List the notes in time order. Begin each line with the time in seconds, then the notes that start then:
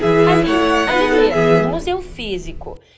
0.00 E3 E4 G#4 E5
0.46 A3 C#5 F#5
0.89 B3 D#4 B4
1.10 A4
1.30 E3 B3 G#4 E5